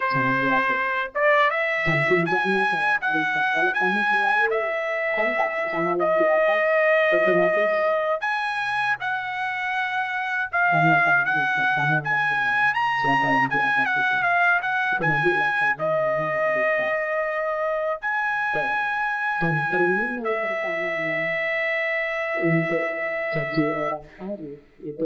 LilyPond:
\new Staff \with { instrumentName = "trumpet" } { \time 4/4 \tempo 4 = 80 c''4. d''8 e''4 gis''4 | fis''4 gis''4 e''2 | dis''2. gis''4 | fis''2 f''4 fis''4 |
gis''4 ais''4 gis''8 fis''8 f''8 fis''8 | gis''4 dis''2. | gis''2. e''4~ | e''1 | }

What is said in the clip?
Jangan khawatir. Dan puncaknya adalah ma'rifat. Kalau kamu selalu kontak sama yang di atas, otomatis kamu akan makrifat, kamu akan kenal siapa yang di atas itu. Itu nanti levelnya namanya makrifat. Oke, dan terminal pertamanya untuk jadi orang arif itu